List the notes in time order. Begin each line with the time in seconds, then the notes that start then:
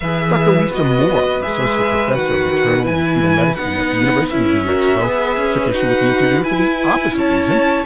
0.00 E3 G#4 B4 E5
0.70 B3 F#4 D#5
1.42 G#3 G#4 E5
2.13 D#3 F#4 F#5
2.82 E3 E4 G#5
3.54 B3 D#4 F#5
4.29 C#4 E4 E5
4.64 F#4 A#4
5.00 B3 G#4 B4
5.36 C#4
5.71 D#4 F#4 F#5
6.43 E4 G#5
7.12 C#4 C#5 A5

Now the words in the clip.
Dr. Lisa Moore, an associate professor of maternal and fetal medicine at the University of New Mexico, took issue with the interview for the opposite reason.